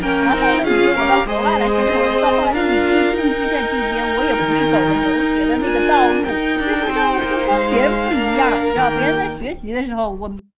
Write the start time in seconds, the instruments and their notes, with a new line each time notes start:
0.00 cello A#3, viola C#4, violin A#4 G5
0.32 cello C4, viola D#4
0.62 cello C#4, viola F4, violin G#4 F5
0.94 viola G4, violin A#4
1.24 cello G#3, viola G#4, violin C5 D#5
1.89 cello C4
2.50 cello D4, viola F4, violin A#4 F5
3.13 cello D#4, viola D#4, violin G5
4.40 cello D#3
5.03 cello D#4
5.60 cello D4, viola F4, violin G#5
6.23 viola D#4, cello D#4, violin G5
6.59 cello D4
6.86 cello C4, violin C5
7.23 cello A#3
7.49 cello G#3, violin F5
8.10 cello A#3, viola D4, violin A#4
8.76 cello D#3, viola A#3, violin G5